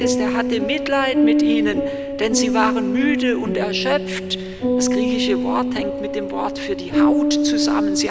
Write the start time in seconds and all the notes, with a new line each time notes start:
0.00 B3
0.57 C#4
1.12 D4
1.74 C#4
2.30 B3
3.45 F#3
4.61 B3
5.75 C#4
6.92 D4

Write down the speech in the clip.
ist. Er hatte Mitleid mit ihnen, denn sie waren müde und erschöpft. Das griechische Wort hängt mit dem Wort für die Haut zusammen. Sie